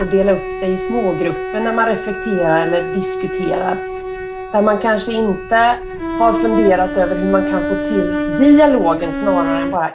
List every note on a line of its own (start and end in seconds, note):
0.00 5.98 F#4
5.98 6.73 E4
6.74 8.99 D4
9.00 9.75 C#4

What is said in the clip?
att dela upp sig i smågrupper när man reflekterar eller diskuterar. Där man kanske inte har funderat över hur man kan få till dialogen snarare än bara